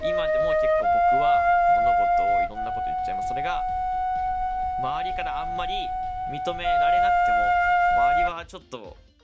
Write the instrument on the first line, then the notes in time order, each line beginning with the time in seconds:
flute
0.00 D#5
0.81 F5
2.48 F#5
6.63 F5